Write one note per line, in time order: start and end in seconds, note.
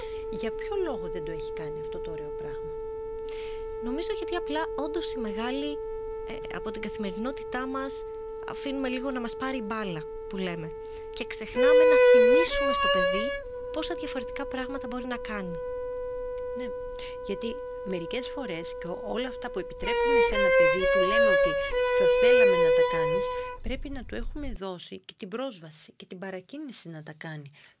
0.00 11.54 A4
11.55 12.47 B4
12.50 13.42 C#5
13.42 19.85 B4
19.85 20.31 A#4
20.33 20.79 C5
20.79 21.71 C#5
21.71 23.56 B4